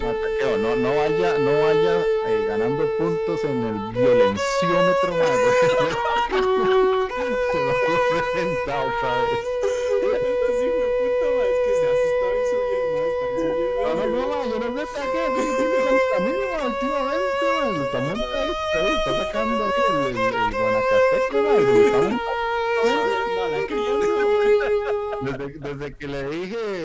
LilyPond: \new Staff \with { instrumentName = "violin" } { \time 4/4 \tempo 4 = 76 a'1~ | a'4 b'8 cis''4 b'4 ais'8 | fis'4 b'2 ais'4 | b'1~ |
b'2. c''4~ | c''4 cis''2 dis''4~ | dis''8 cis''4 c''16 ais'16 c''4 gis'4 | ais'2 gis'2 | }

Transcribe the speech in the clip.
Mae, taqueo, no, no vaya, no vaya eh, ganando puntos en el violenciómetro, mae, porque se va a reventar otra vez. Estos hijos de puta, mae, es que ya se estaban subiendo, mae, están subiendo. No, no, no, mae, yo no sé taqueo, ¿qué tiene contra mí, mae, últimamente, mae, está montadito, ahí, está sacando ahí el, el, el guanacasteco, mae, se me está montando. El mala crianza, mae. Desde, desde que le dije